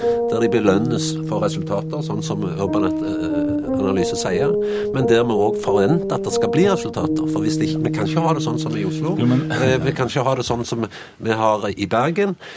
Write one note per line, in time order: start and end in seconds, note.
0.00 0.63 A#3
0.63 2.63 D#3
2.66 3.29 D#4
3.29 3.62 D4
3.66 3.96 C4
3.96 4.29 A#3
4.29 4.96 G#3
4.99 5.28 A#3
5.28 5.62 G#3
5.65 6.29 G3
6.29 6.96 A#3
6.99 9.95 D#3